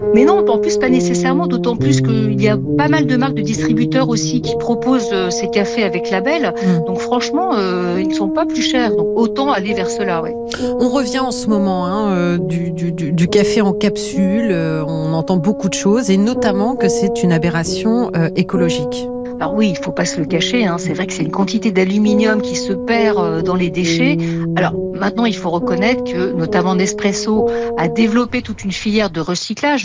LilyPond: \new Staff \with { instrumentName = "tuba" } { \time 4/4 \tempo 4 = 68 gis4 f4 c4 d4 | dis4 ais2.~ | ais4 dis'4 gis4 ais4 | b4 cis'4 fis4 gis4 |
cis'2~ cis'8 b8 ais4 | fis4 b4 cis'4 fis4~ | fis4 b4 gis8 fis8 e4 | fis4 b4 gis4 ais4 | }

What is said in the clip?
Mais non, en plus, pas nécessairement, d'autant plus qu'il y a pas mal de marques de distributeurs aussi qui proposent euh, ces cafés avec label. Mm. Donc franchement, euh, ils ne sont pas plus chers. Donc autant aller vers cela. Oui. On revient en ce moment hein, euh, du, du, café en capsule. on entend beaucoup de choses et notamment que c'est une aberration écologique. Alors oui, il faut pas se le cacher. Hein. C'est mm. vrai que c'est une quantité d'aluminium qui se perd euh, dans les déchets. Alors maintenant, il faut reconnaître que notamment Nespresso a développé toute une filière de recyclage,